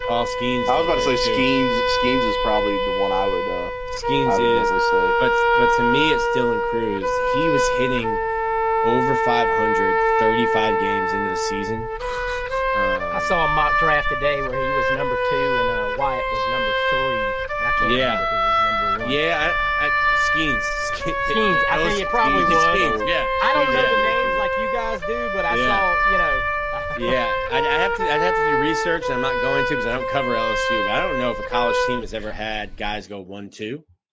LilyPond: \new Staff \with { instrumentName = "oboe" } { \time 4/4 \tempo 4 = 60 b'1 | ais'2. b'4 | a'1 | b'8 c''8 d''4. c''8 b'4 |
c''4. d''8 e''4 d''4~ | d''4 cis''4 d''4 c''4~ | c''4 d''2 c''8 ais'8 | a'4 b'4 c''4. b'8 | }